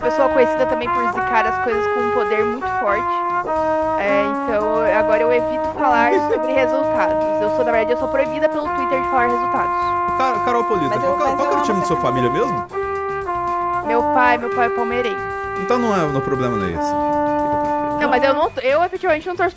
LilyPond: \new Staff \with { instrumentName = "trombone" } { \time 4/4 \tempo 4 = 104 dis'4. f'8 fis'4 gis'4~ | gis'8 fis'8 f'4 dis'4 cis'4 | dis'2 d'4 dis'4~ | dis'2. f'4~ |
f'1~ | f'2 g'4 f'4 | d'4 g'2.~ | g'4 d'2. | }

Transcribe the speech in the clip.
pessoa conhecida também por zicar as coisas com um poder muito forte. É, então agora eu evito falar sobre resultados. Eu sou, na verdade, eu sou proibida pelo Twitter de falar resultados. O Car Carol Polita, Mas eu- qual, mas qual que eu era o time da sua família mesmo? Meu pai, meu pai é palmeirense. Então não é, o problema não é esse. Fica tranquilo. Não, mas eu não, eu efetivamente não torço